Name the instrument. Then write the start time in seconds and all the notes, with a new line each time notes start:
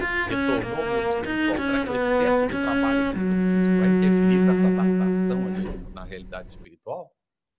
cello
0.00 F4
0.30 C#4
0.62 A#3
1.25 D#4
1.57 C#4
1.86 B3
2.51 C#4
3.15 F#3